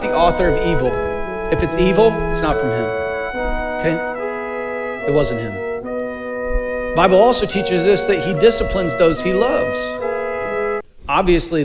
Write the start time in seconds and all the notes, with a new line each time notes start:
0.00 B3 D#4 B4 F#5
0.43 A3
0.84 G#3 E4 G#5
1.24 F#3 A4
1.68 E3 B4
2.08 G#4
2.48 A3 C#5 F#5
3.32 B3 D#4 B4
4.14 G#4 E5
4.99 A#3 F#4 C#5
5.41 A#4
5.82 B3 B4 D#5
7.50 A#3 C#5 F#5
8.35 E5
9.15 B3 B4 D#5
9.99 A#3 G#4 E5
10.43 G#3